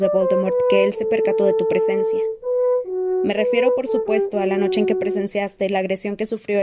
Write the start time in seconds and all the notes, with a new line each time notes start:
0.00 D5
0.20 C5
0.44 B4
0.93 A4
2.42 B4
2.84 F#4
3.35 B4
3.85 A4
4.06 G4
4.32 F#4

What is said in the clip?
de Voldemort que él se percató de tu presencia. Me refiero, por supuesto, a la noche en que presenciaste la agresión que sufrió